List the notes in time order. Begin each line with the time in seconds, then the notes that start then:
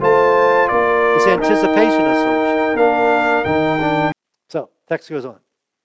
0.00 A3 F4 C5 A5
0.68 A#3 A#4 D5
1.37 D#4 G5
2.74 A#3 D4 F5
3.44 D#3 D#4 G5
3.80 D4